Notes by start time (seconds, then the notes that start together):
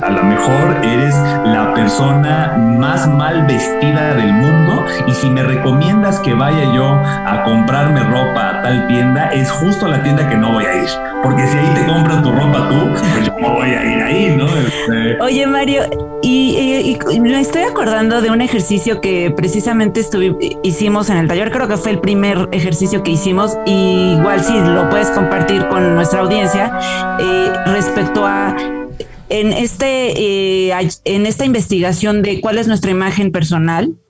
0.00 D4 F4 A4 F5
1.07 B3 D4 G4
2.22 C4 E5
3.31 A3 A4
4.44 F3 D5
5.55 G3 B3 G4
9.99 C4 E5
11.10 B3 D4 G5
12.21 G3 B4 E5
13.31 A3 C#4 A4
14.43 D3 D4 F#5
21.67 E3
22.26 F#3
22.80 G3
23.33 A3 E5
23.91 C#4
24.17 G4
24.43 A#3 F#4
25.57 B3 D5
26.12 B3
26.40 G4
26.69 F#3 F#4 C#5
27.23 A#3
27.78 B2 D4 B4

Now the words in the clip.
A lo mejor eres la persona más mal vestida del mundo y si me recomiendas que vaya yo a comprarme ropa a tal tienda, es justo la tienda que no voy a ir. Porque si ahí te compras tu ropa tú, pues yo no voy a ir ahí, ¿no? Este, Oye, Mario, y, me estoy acordando de un ejercicio que precisamente hicimos en el taller, creo que fue el primer ejercicio que hicimos, y igual sí, lo puedes compartir con nuestra audiencia, eh, respecto a en, este, eh, en esta investigación de cuál es nuestra imagen personal